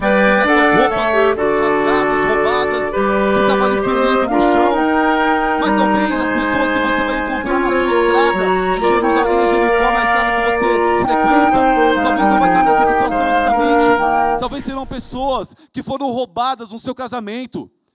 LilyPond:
<<
  \new Staff \with { instrumentName = "flute" } { \time 4/4 \tempo 4 = 133 g''4 fis''4 e''4 d''4~ | d''1~ | d''8 dis''4 f''4 g''4.~ | g''8 ais''4 gis''2~ gis''8~ |
gis''4. ais''2~ ais''8 | g''8 f''2. ais''8~ | ais''8 g''2 f''8 g''4~ | g''4 f''2 g''4 | }
  \new Staff \with { instrumentName = "oboe" } { \time 4/4 d''2 cis''4 a'4~ | a'2~ a'8 b'4.~ | b'8 c''4 ais'2~ ais'8~ | ais'4. c''2~ c''8~ |
c''8 cis''2. d''8 | cis''8 d''2.~ d''8~ | d''8 ais'4 c''4. ais'8 gis'8 | ais'8 g'8 c''4 ais'2 | }
  \new Staff \with { instrumentName = "clarinet" } { \time 4/4 b'4 a'4. g'8 fis'4~ | fis'2~ fis'8 g'4.~ | g'4. f'4 dis'4.~ | dis'1~ |
dis'8 f'2 fis'4 f'8 | e'8 f'4 ais'2 f'8~ | f'8 dis'2.~ dis'8~ | dis'2 d'4 ais4 | }
  \new Staff \with { instrumentName = "bassoon" } { \time 4/4 g4 d'4 a4 d4~ | d2~ d8 g4.~ | g8 c'4 d'4 dis'4.~ | dis'8 g4 gis2~ gis8~ |
gis8 cis'8 c'8 ais4 fis4 ais8~ | ais1~ | ais8 dis'8 d'8 c'8 ais8 gis8 g8 f8 | dis4 gis4 ais4 dis4 | }
>>